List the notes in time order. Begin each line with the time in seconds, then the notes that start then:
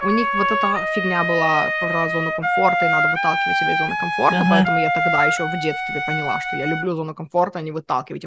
0.00 C#5
0.74 D#5
2.42 F5
3.15 G5
3.89 G#5
4.64 F5
5.36 F#5